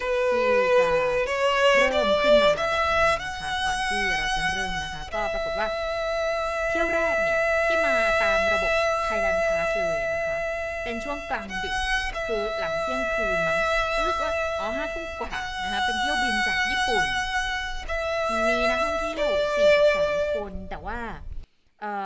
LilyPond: \new Staff \with { instrumentName = "violin" } { \time 4/4 \tempo 4 = 94 b'2 cis''4 d''4 | e''4 fis''2. | e''1~ | e''1~ |
e''2 fis''4 e''4~ | e''1 | fis''1 | e''2 d''2 | }